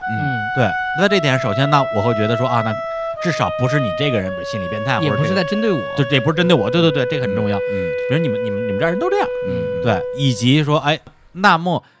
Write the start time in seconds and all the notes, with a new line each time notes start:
0.00 F#5
1.06 E5
3.16 D#5
4.23 C#5
6.32 B4